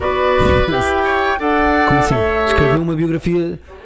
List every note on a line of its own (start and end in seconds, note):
0.00 0.67 B3
0.00 0.68 F#4
0.00 1.03 B4
0.00 0.70 D5
0.67 1.37 E4
0.67 1.38 G4
0.67 1.40 G5
1.03 1.38 C#5
1.38 2.09 D4
1.38 2.43 A4
1.38 2.09 D5
1.38 2.09 F#5
2.09 2.77 A3
2.09 2.77 C#5
2.09 2.77 E5
2.46 2.77 G4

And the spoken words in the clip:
Como assim? Escreveu uma biografia.